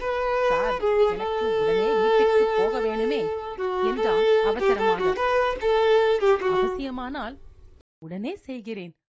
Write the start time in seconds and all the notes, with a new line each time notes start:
0.00 B4
0.79 G#4
1.17 A4
3.57 F#4
3.96 A4
4.59 G4
4.78 A4
4.98 F#4
5.16 B4
5.61 A4
6.20 G4
6.41 F#4